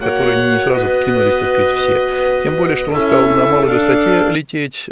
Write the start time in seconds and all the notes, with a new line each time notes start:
0.00 A#3 F#4 C#5 F#5
0.70 B3 B4 D#5
2.90 C#4 E4 A4 E5
3.65 D4 F5